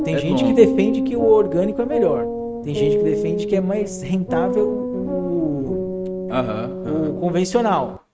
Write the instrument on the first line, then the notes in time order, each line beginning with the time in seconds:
tuba
0.00 C#4
0.35 C4
1.17 C#4
1.90 A#3
2.73 G#3
3.50 F#3
4.28 B3
5.05 C#4
5.67 F#3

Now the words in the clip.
Tem é gente longo. que defende que o orgânico é melhor. Tem gente que defende que é mais rentável o, o convencional.